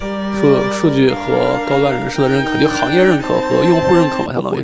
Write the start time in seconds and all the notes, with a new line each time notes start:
0.00 G3 G4 A#4 D5
1.07 A#3 D4 F5
2.14 D#4 G5
2.67 D4
3.21 C4 C5 A5